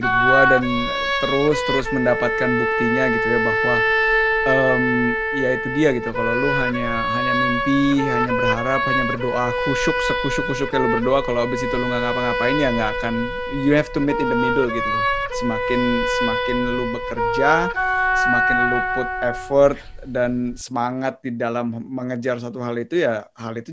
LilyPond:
\new Staff \with { instrumentName = "oboe" } { \time 4/4 \tempo 4 = 98 fis'4 cis''4. b'8 a'4~ | a'1~ | a'2 b'4 cis''4~ | cis''4 a'8 b'8 cis''4 b'4~ |
b'4. a'8 b'2~ | b'2. ais'4 | cis''4 b'2. | ais'4 fis'2. | }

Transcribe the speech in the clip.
hidup gue dan terus terus mendapatkan buktinya gitu ya bahwa um, ya itu dia gitu. Kalau lu hanya hanya mimpi, hanya berharap, hanya berdoa, khusyuk sekusyuk kusyuknya lu berdoa. Kalau abis itu lu nggak ngapa-ngapain ya nggak akan. You have to meet in the middle gitu loh. Semakin semakin lu bekerja, semakin lu put effort dan semangat di dalam mengejar satu hal itu ya hal itu